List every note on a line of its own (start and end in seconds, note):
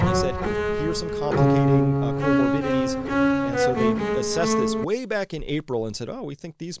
0.00 0.43 F#3
0.45 1.33 G#3
1.35 2.20 C#3
2.20 2.61 C#4
2.61 3.05 C4
3.09 3.53 C#4
3.53 3.75 B3
3.75 3.97 A3
3.98 4.40 G#3
4.40 4.84 A3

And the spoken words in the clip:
They said here's some complicating uh, comorbidities and so they assessed this way back in April and said, "Oh, we think these